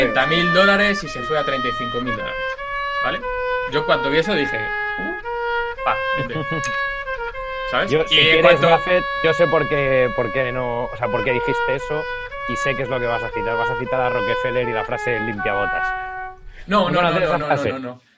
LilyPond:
\new Staff \with { instrumentName = "oboe" } { \time 4/4 \tempo 4 = 117 d''2 dis''2 | cis''16 c''8. cis''4~ cis''16 b'4 ais'8.~ | ais'16 gis'2 ais'4 c''8.~ | c''16 cis''4. c''16 ais'16 c''4 cis''8.~ |
cis''1~ | cis''4. b'8 ais'4 b'4 | cis''4 b'4 ais'4 b'4~ | b'8 a'8 gis'4 fis'2 | }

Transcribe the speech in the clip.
30 mil dólares y se fue a 35 mil dólares, ¿vale? Yo cuando vi eso dije, uh, pa, vente. ¿Sabes? Yo, y si en quieres, cuanto- Buffett, yo sé por qué, por qué no, o sea, por qué dijiste eso y sé qué es lo que vas a citar. Vas a citar a Rockefeller y la frase limpia botas. No, no, ¿Cómo no, no, no, no, no, no.